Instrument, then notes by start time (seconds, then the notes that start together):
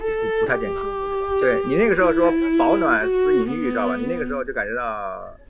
viola
0.00 A4
0.50 G4
1.99 E4
3.01 F#4
3.46 B3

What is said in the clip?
不不太健康，舒服对吧？对你那个时候说保暖思淫欲，知道吧？你那个时候就感觉到